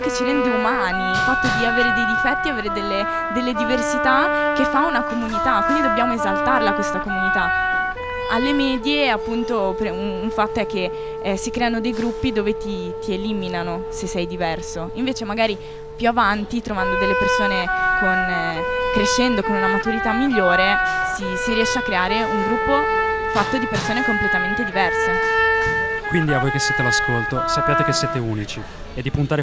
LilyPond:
\new Staff \with { instrumentName = "oboe" } { \time 4/4 \tempo 4 = 68 b4 fis'2 e'4 | d'2 e'4 d'4 | fis'4 b'4 a'2~ | a'1~ |
a'2. b'4 | fis'4 b'4 a'8 g'8 fis'4 | b'4 a'2 gis'4 | a'4. gis'16 fis'16 gis'4 e'4 | }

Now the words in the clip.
che ci rende umani, il fatto di avere dei difetti, avere delle, delle diversità che fa una comunità, quindi dobbiamo esaltarla questa comunità. Alle medie appunto un fatto è che eh, si creano dei gruppi dove ti, ti eliminano se sei diverso, invece magari più avanti, trovando delle persone con, eh, crescendo con una maturità migliore, si, si riesce a creare un gruppo fatto di persone completamente diverse. Quindi a voi che siete all'ascolto, sappiate che siete unici e di puntare